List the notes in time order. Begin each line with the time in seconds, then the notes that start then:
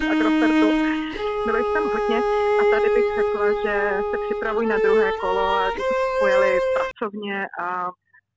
0.00 D#4
1.16 G#4
4.62 A4
5.18 A#4
5.78 C5